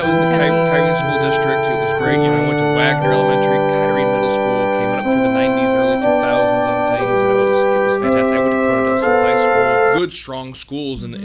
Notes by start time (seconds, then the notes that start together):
0.00 E3 E4 B4 G5
0.99 C#3 A4
2.00 D3 D4 F#5
3.00 G3 B4 G5
5.01 C4 E4 C5
6.00 B3 D4 D5
6.97 G4 B4
7.04 G3
8.01 C4 C5 E5
9.01 B3 A4 F5
9.51 A3